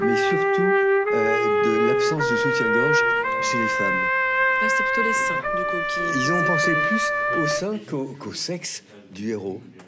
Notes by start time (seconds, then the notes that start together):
0.00 G4
1.05 G#4
2.18 A#4
3.23 C5
5.42 D5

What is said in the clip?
mais surtout euh, de l'absence de soutien-gorge chez les femmes. Ah, C'était plutôt les seins, du coup, qui. Ils ont pensé plus au sein qu'au sexe du héros.